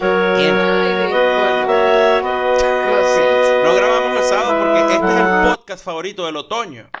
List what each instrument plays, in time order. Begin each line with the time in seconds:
0.00 bassoon F#3, saxophone F#4, clarinet A#4 C#5
1.09 bassoon B3, clarinet B4 D#5
1.66 bassoon A#3, clarinet C#5 E5
2.21 bassoon B3, clarinet B4 D#5
4.44 bassoon G#3, saxophone E4, clarinet E5
4.99 bassoon F#3, clarinet A4 F#5
5.27 saxophone D#4